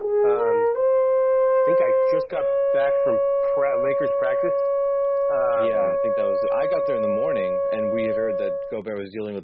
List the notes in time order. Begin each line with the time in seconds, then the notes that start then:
0.00 G#4
0.37 A#4
0.75 C5
2.30 C#5